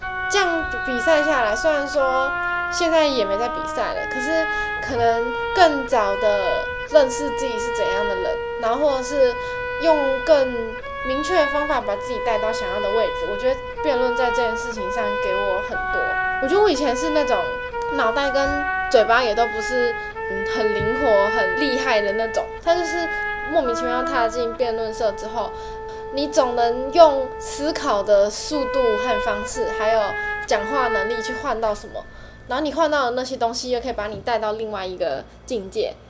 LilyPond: \new Staff \with { instrumentName = "oboe" } { \time 4/4 \tempo 4 = 61 fis'2 f'4 dis'4 | gis'4 ais'4 b'4 ais'4~ | ais'4 b'2 cis''4 | b'2 ais'4 b'4 |
fis'4 b'4 ais'8 fis'4 gis'8~ | gis'8 a'2~ a'8 gis'4 | e'4 a'2.~ | a'4 b'4 a'8 gis'8 a'4 | }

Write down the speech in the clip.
这样比赛下来，虽然说现在也没在比赛了，可是可能更早的认识自己是怎样的人，然后是用更明确的方法把自己带到想要的位置。我觉得辩论在这件事情上给我很多。我觉得我以前是那种脑袋跟嘴巴也都不是嗯很灵活、很厉害的那种，但就是莫名其妙踏进辩论社之后。你总能用思考的速度和方式，还有讲话能力去换到什么，然后你换到的那些东西，又可以把你带到另外一个境界，